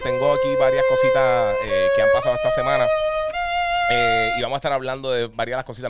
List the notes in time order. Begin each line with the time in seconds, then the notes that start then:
0.00 C5
1.68 C#5
2.22 D#5
3.33 F5